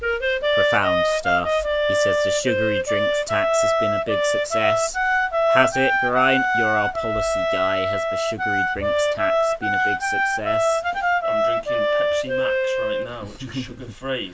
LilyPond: \new Staff \with { instrumentName = "clarinet" } { \time 4/4 \tempo 4 = 147 ais'8 c''8 d''4 dis''4 f''8 dis''8 | d''2 c''4 d''4 | e''2 d''4 e''4 | fis''4 e''4 g''4 fis''4~ |
fis''4 e''2.~ | e''8 fis''4 d''4 e''4 fis''8~ | fis''8 g''4 e''4 f''16 g''16 f''8 e''8~ | e''8 d''4. c''2 | }